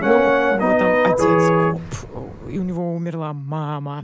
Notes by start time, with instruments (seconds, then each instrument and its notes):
0.00 tuba A#3, trombone C#4, horn C#5, trumpet F#5
0.59 tuba B3, trombone D#4, horn B4, trumpet D#5
1.18 tuba E3, trombone G#4, trumpet C#5